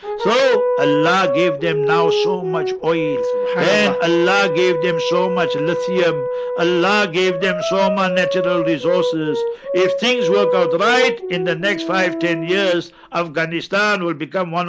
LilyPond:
\new Staff \with { instrumentName = "horn" } { \time 4/4 \tempo 4 = 150 gis'8 ais'8 b'2 cis''4 | gis'2 fis'4 b'4~ | b'1~ | b'1~ |
b'2 cis''8 dis''8 e''8 dis''8 | cis''2 b'4 ais'4 | cis''4 b'2 ais'4 | fis'4 e'2. | }